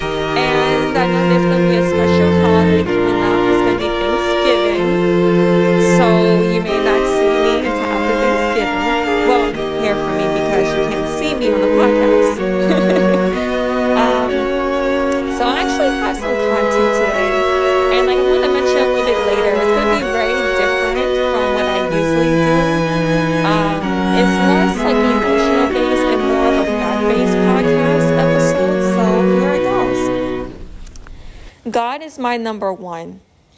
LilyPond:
<<
  \new Staff \with { instrumentName = "violin" } { \time 4/4 \tempo 4 = 63 dis''4 c''2 ais'4 | d''4 c''2 dis''4 | f''2 dis''2 | b'4 cis''4 dis''4 cis''4 |
fis''4 e''2 dis''4~ | dis''8 e''8 fis''4 dis''4 gis''4~ | gis''4 fis''4 e''4 dis''4~ | dis''4 cis''4. b'4. | }
  \new Staff \with { instrumentName = "violin" } { \time 4/4 ais'2 a'4 f'4 | ais'4 a'2 g'4 | c''4 ais'8 gis'8 g'2 | dis'4 fis'2.~ |
fis'4 b'4 cis''4 b'4~ | b'4 cis''4 b'2~ | b'4 ais'4 gis'4 fis'4 | gis'2 fis'2 | }
  \new Staff \with { instrumentName = "viola" } { \time 4/4 g'4 f'4. dis'8 d'4 | f'2. dis'4~ | dis'4 d'4 ais2 | gis4 ais4 b4 cis'4~ |
cis'4 gis'4 fis'2 | gis'4 fis'2 e'4 | dis'4 cis'4 b8 cis'8 dis'8 cis'8 | b2 ais4 dis'4 | }
  \new Staff \with { instrumentName = "cello" } { \time 4/4 dis4 f4 f,4 ais,4 | ais4 f2 c'8 ais8 | gis4 ais4 dis2 | gis4 fis4 b4 ais4~ |
ais4 gis4 ais4 b4 | ais8 gis8 ais4 b4 e4~ | e4 fis4 gis8 ais8 b8 ais8 | gis8 fis8 e4 fis4 b,4 | }
>>